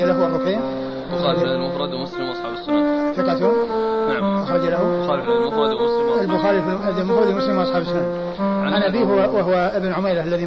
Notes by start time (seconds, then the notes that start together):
0.00 C4
0.52 C3
1.08 F3
2.11 F4
2.66 D4
3.15 C4
3.40 A#3
3.67 A3
4.18 G3
4.45 C4
4.72 F3
5.25 A#3
5.49 A3
5.76 A#3
6.25 D#4
6.77 G#3
7.07 A#3
7.34 C4
7.84 F3
8.37 G3
8.91 C3